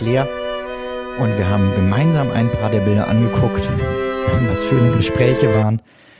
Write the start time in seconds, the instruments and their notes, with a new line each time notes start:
0.00 cello B3, viola F#4, violin B4 D5
0.66 violin D#5
1.93 violin D5
3.15 cello G3, viola G4
3.77 cello C4, violin C5 E5
4.38 cello G#3, viola E4, violin B4
5.02 cello A3, violin A4 C5